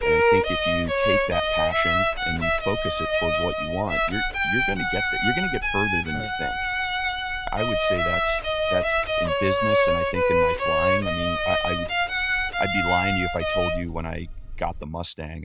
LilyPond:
\new Staff \with { instrumentName = "violin" } { \time 4/4 \tempo 4 = 139 ais'4 dis''4 cis''4 dis''4 | e''4 fis''8 e''8 dis''2~ | dis''4 e''8 fis''8 g''4 fis''4~ | fis''4 gis''4 fis''2~ |
fis''4. dis''4 e''4 dis''8~ | dis''8 e''8 dis''8 cis''2 b'8~ | b'8 cis''4 dis''2 f''8 | fis''4 f''2 dis''4 | }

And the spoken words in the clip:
And I think if you take that passion and you focus it towards what you want, you're you're going to get there. You're going to get further than right. you think. I would say that's that's in business, and I think in my flying. I mean, I, I would I'd be lying to you if I told you when I got the Mustang.